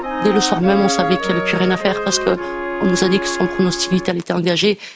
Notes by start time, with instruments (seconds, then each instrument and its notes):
0.00 bassoon C4, oboe D#5, flute G#5
0.06 clarinet D#4
0.31 flute F#5
0.59 bassoon C#4, clarinet G#4, oboe C#5, flute F5
1.18 bassoon F#3, clarinet A#4, flute D#5
1.78 bassoon G#3, clarinet G#4, oboe C5
2.08 clarinet F#4
2.34 bassoon C#3, clarinet F4, oboe G#4, flute C#5